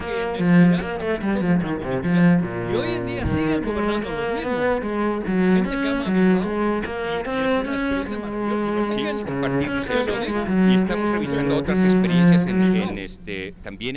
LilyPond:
\new Staff \with { instrumentName = "cello" } { \time 4/4 \tempo 4 = 149 ais4 f4 ais8 a8 g8 f8 | dis8 c8 f4 ais,2 | dis4 gis4 ais4 b4 | gis4 fis4 cis'4 fis4 |
gis4 ais4 c'4 cis'4 | gis2. cis4 | cis'8 b8 ais8 gis8 fis4 gis4 | cis4 fis4 f4 fis4 | }